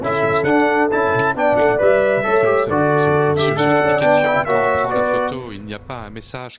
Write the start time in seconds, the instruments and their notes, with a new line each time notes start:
0.00 tuba C#4, trombone E4, horn A4, trumpet E5
0.43 tuba D4, trombone D4, trumpet F#5
0.91 tuba C#4, trombone E4, trumpet A5
1.35 tuba B3, trombone D4, horn D5, trumpet G5
1.56 tuba A3, trumpet F#5
1.77 tuba G3, trombone B4, trumpet E5
2.23 tuba A3, trombone A4, horn C#5
2.44 trombone G4
2.67 tuba D3, trombone F#4, horn A4, trumpet D5
3.36 trombone G4, trumpet E5
3.55 tuba D4, trombone A4, horn D5, trumpet F#5
3.82 tuba C#4
4.00 tuba B3, trombone D4, trumpet G5
4.24 trombone E4
4.44 tuba A#3, trombone F#4, horn C#5, trumpet E5
4.89 tuba B3, horn B4, trumpet D5